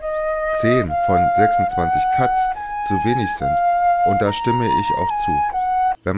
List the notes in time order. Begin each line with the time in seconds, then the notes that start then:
0.00 D#5
0.87 F5
1.69 F#5
2.54 G#5
3.39 F5
4.25 A#5
5.09 G#5
5.51 F#5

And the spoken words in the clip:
10 von 26 Cuts zu wenig sind. Und da stimme ich auch zu. Wenn